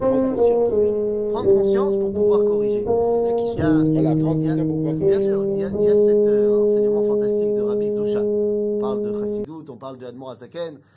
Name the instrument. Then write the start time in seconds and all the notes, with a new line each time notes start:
tuba
0.01 C4
0.36 A#3
0.70 G#3
1.44 G3
2.13 G#3
2.86 A#3
3.58 D#3
5.00 G3
5.73 G#3